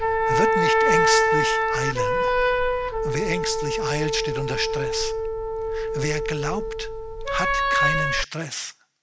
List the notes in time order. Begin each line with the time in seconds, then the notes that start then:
0.00 A4
1.95 B4
2.92 A4
7.25 C#5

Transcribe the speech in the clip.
wird nicht ängstlich eilen. Wer ängstlich eilt, steht unter Stress. Wer glaubt, hat keinen Stress.